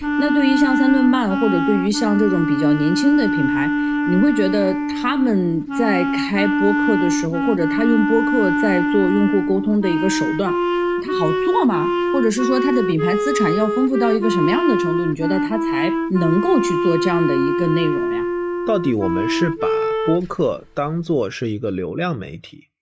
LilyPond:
\new Staff \with { instrumentName = "clarinet" } { \time 4/4 \tempo 4 = 95 d'2 cis'4 d'4~ | d'1~ | d'4 cis'4 d'4. cis'8 | d'2.~ d'8 dis'8~ |
dis'8 f'4 fis'4 f'4 fis'8~ | fis'8 gis'4. g'8 f'4. | d'8 e'4 f'2~ f'8~ | f'2 e'4 a'4 | }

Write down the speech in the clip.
那对于像三顿半，或者对于像这种比较年轻的品牌，你会觉得他们在开播客的时候，或者他用播客在做用户沟通的一个手段，他好做吗？或者是说它的品牌资产要丰富到一个什么样的程度，你觉得它才能够去做这样的一个内容呀？到底我们是把播客当做是一个流量媒体，